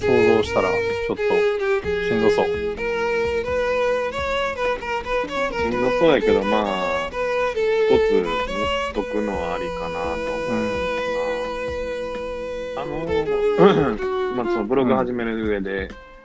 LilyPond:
\new Staff \with { instrumentName = "violin" } { \time 4/4 \tempo 4 = 131 gis'4 ais'4. gis'4 g'8 | gis'2 ais'4. b'8~ | b'4 cis''4 b'8 ais'8 b'8 cis''8 | ais'8 b'4 a'8 b'8 cis''4 b'8~ |
b'8 a'4. b'8 cis''4 b'8~ | b'1~ | b'1~ | b'8 a'8 gis'4. fis'4 f'8 | }